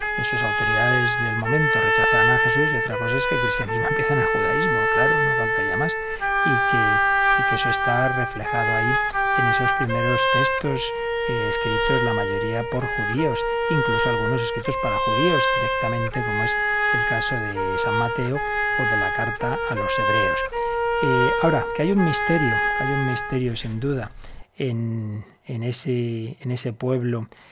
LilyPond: \new Staff \with { instrumentName = "oboe" } { \time 4/4 \tempo 4 = 82 gis'2 a'2 | b'4 a'2.~ | a'8 g'2. gis'8~ | gis'8 g'4 c''4 ais'4.~ |
ais'4. gis'8 ais'2 | c''2 gis'2 | ais'4 gis'4. ais'8 c''4 | ais'2 gis'2 | }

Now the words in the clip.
y sus autoridades del momento rechazarán a Jesús y otra cosa es que el cristianismo empieza en el judaísmo, claro, no faltaría más, y que, y que eso está reflejado ahí en esos primeros textos eh, escritos la mayoría por judíos, incluso algunos escritos para judíos directamente, como es el caso de San Mateo o de la carta a los hebreos. Eh, ahora, que hay un misterio, que hay un misterio sin duda en, en, ese, en ese pueblo